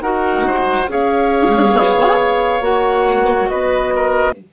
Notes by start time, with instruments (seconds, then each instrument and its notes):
0.00 bassoon D#4, clarinet F#4, oboe A#4, flute F#5
0.46 oboe C5
0.87 bassoon C#4, clarinet G#4, oboe C#5, flute F5
1.76 bassoon B3
2.61 bassoon A#3, clarinet F#4, flute F#5
3.48 bassoon B3, oboe B4, flute D#5
3.95 oboe A#4